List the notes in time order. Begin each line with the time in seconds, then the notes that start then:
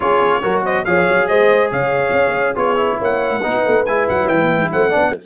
0.00 C#4 F4 G#4 C#5
0.42 F#3 F#4 A#4
0.64 C5 D#5
0.84 F3 G#4 C#5 F5
1.08 F#3
1.27 G#3 C5 D#5
1.70 C#3 C#5 F5
2.12 C#4
2.54 B3 F4 G#4 C#5
2.76 E4
2.97 A#3 C#5 F#5
3.41 B3 D#4 B4
3.65 A3
3.85 G#3 E4 G#5
4.08 F#3 F#5
4.27 E3 G5
4.72 A3 C5 F#5
4.89 B3 D4 D5